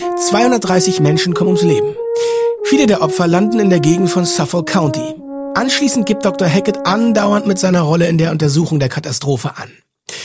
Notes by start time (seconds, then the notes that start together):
0.00 F4
0.64 F#4
1.29 G#4
1.95 A#4
2.58 G#4
2.91 F#4
3.22 F4
4.54 D#4
5.16 C#4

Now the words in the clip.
230 Menschen kommen ums Leben. Viele der Opfer landen in der Gegend von Suffolk County. Anschließend gibt Dr. Hackett andauernd mit seiner Rolle in der Untersuchung der Katastrophe an.